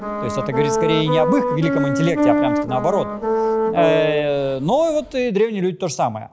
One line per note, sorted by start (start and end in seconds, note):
0.00 0.51 G#3
0.51 1.04 A3
1.05 1.59 B3
1.59 2.13 C#4
2.14 2.67 D4
2.67 3.20 G#3
3.20 3.73 A3
3.73 4.26 D3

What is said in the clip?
То есть это говорит скорее не об их великом интеллекте, а прям-таки наоборот. Э, но вот и древние люди то же самое.